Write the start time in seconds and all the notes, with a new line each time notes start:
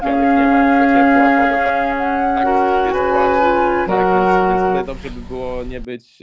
0.00 C#4 G#4 F5
1.96 F#5
2.43 F#4 A#4
2.91 C#3 B4 G#5
3.40 F4
3.85 F#3 F#4 A#4 F#5